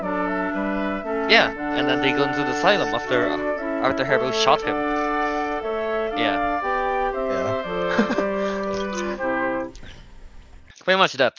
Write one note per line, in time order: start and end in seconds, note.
0.00 0.51 F#3
0.00 1.02 D4
0.00 0.53 A4
0.00 0.26 D5
0.26 1.53 E5
0.53 1.03 G3
0.53 1.04 B4
1.02 1.53 A3
1.02 1.53 C#4
1.02 4.08 A4
1.53 3.06 D3
1.53 3.03 D4
1.53 3.07 F#5
3.03 3.55 D4
3.03 3.54 F#4
3.03 3.32 E5
3.34 3.57 D5
3.55 4.06 C#4
3.55 4.05 E4
3.55 4.59 E5
4.05 4.57 A3
4.05 6.59 A4
4.05 4.59 C#5
4.61 5.62 D4
4.61 5.62 D5
4.61 5.61 F#5
5.61 6.11 A3
5.61 6.11 C#5
5.61 6.10 E5
6.10 6.61 D4
6.10 7.11 D5
6.10 6.61 F5
6.61 7.12 B3
6.61 7.63 G4
6.61 7.13 G5
7.11 7.64 C4
7.11 8.64 C5
7.11 7.63 E5
7.63 8.15 F3
7.63 8.13 A4
7.63 9.15 D5
8.13 9.19 G3
8.13 8.90 G4
8.65 9.16 B4
8.91 9.17 F4
9.17 9.70 C3
9.17 9.70 E4
9.17 9.68 G4
9.17 9.67 C5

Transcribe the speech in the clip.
Yeah, and then they go into the asylum after Ar- Arthur Harrow shot him. Yeah, Yeah. pretty much that.